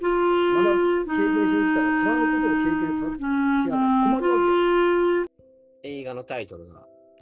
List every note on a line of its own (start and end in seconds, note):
0.00 1.05 F4
1.05 3.16 D#4
3.18 3.67 C#4
3.67 4.20 C4
4.20 5.25 F4